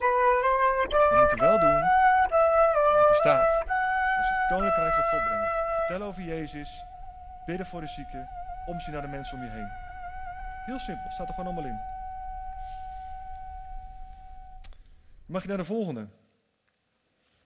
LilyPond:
\new Staff \with { instrumentName = "flute" } { \time 4/4 \tempo 4 = 131 b'4 c''4 d''4 e''4 | fis''4 e''4 d''4 e''4 | fis''2 e''2~ | e''4 fis''2.~ |
fis''1~ | fis''1~ | fis''1~ | fis''1 | }